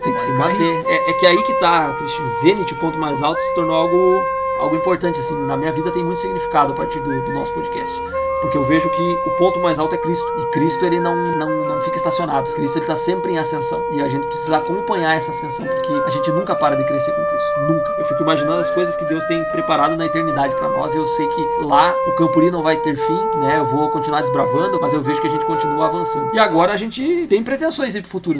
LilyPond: \new Staff \with { instrumentName = "saxophone" } { \time 4/4 \tempo 4 = 72 b'4 c''4 ais'2 | c''2 ais'2~ | ais'4.~ ais'16 c''2 ais'16~ | ais'4.~ ais'16 c''4 ais'4~ ais'16~ |
ais'2~ ais'8. c''4 d''16~ | d''2. dis''4 | d''8 c''8 ais'4 c''4 ais'8 a'8~ | a'4 b'4 a'2 | }